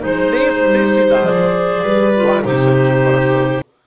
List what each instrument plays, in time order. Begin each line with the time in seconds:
0.00 double bass G#3, clarinet D#4 C5, violin C5
0.62 double bass G3
1.22 double bass F3, clarinet G#4 D5
1.82 double bass G3, violin B4
2.16 clarinet F4
2.44 double bass C3, clarinet D#4 C5, violin G4